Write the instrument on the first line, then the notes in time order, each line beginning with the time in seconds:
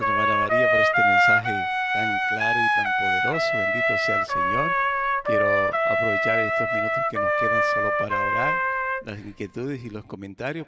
trumpet
0.00 C#5
0.48 D#5
0.93 F5
1.44 F#5
2.39 G#5
2.85 F#5
3.32 E5
4.28 C#5
5.25 D5
5.72 E5
7.14 D5
8.09 C5